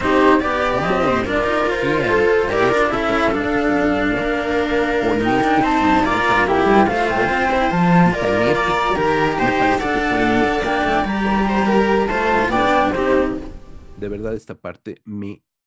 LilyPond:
<<
  \new Staff \with { instrumentName = "flute" } { \time 4/4 \tempo 4 = 144 c''4 d''4 dis''4 d''4 | c''2 d''4 e''4 | f''1~ | f''8 g''4 a''4 ais''4 g''8~ |
g''8 f''8 g''4. a''4 d''8~ | d''8 ais''2 g''4 fis''8~ | fis''4. g''4 ais''4.~ | ais''4 a''4 g''4 c''4 | }
  \new Staff \with { instrumentName = "viola" } { \time 4/4 g'4 d''4. c''8 ais'4~ | ais'4 a'4 ais'4 a'4~ | a'2 ais'2~ | ais'4. c''4 d''4 g'8~ |
g'8 c''2. ais'8~ | ais'8 d''4 ais'4 c''4 d''8~ | d''2.~ d''8 c''8 | ais'4 c''4 d''4 g'4 | }
  \new Staff \with { instrumentName = "cello" } { \time 4/4 dis'4 g'2 f'4~ | f'2 g'8 f'8 e'4 | d'1~ | d'8 dis'2 f'4 e'8~ |
e'8 f'4. e'8 f'4.~ | f'4. g'2 a'8~ | a'4. d'4 g'4.~ | g'4 f'4 d'4 dis'4 | }
  \new Staff \with { instrumentName = "cello" } { \time 4/4 c'4 b4 c'4 d'8 dis'8 | f'2 e'8 d'8 cis'4 | d'2 ais2~ | ais8 dis'8 d'8 c'4 ais4. |
g8 a4 c'4 f4 ais8~ | ais4. dis4 dis'4 d'8~ | d'4. ais8 a8 g4.~ | g4 a4 b4 c'4 | }
>>